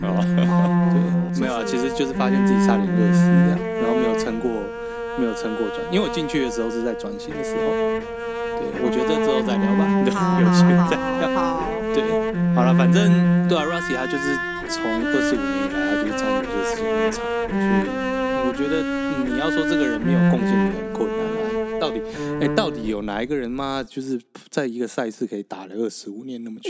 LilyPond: \new Staff \with { instrumentName = "cello" } { \time 4/4 \tempo 4 = 84 f2 ais4 g4 | f4 a4 ais2~ | ais2~ ais16 a4 ais8.~ | ais16 a4 g4 f4 c'8.~ |
c'16 a4 f4.~ f16 f'4~ | f'8 e'8 d'8 cis'8 d'8 c'8 ais8 a8 | ais8 g8 c'4 cis'4 d'4 | f8 g8 a2 d4 | }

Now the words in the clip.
哦， 哦对，没有啊，其实就是发现自己差点饿死这样，然后没有撑过，没有撑过转。因为我进去的时候是在转型的时候。对，我觉得这之后再聊吧， 对，有机会再聊。好，对，好了，反正对啊 r u s s i 他就是从二十五年以来，他就是参与这个时间那么长，所以我觉得你要说这个人没有贡献也很困难啦。到底，哎，到底有哪一个人嘛，就是在一个赛事可以打了二十五年那么久？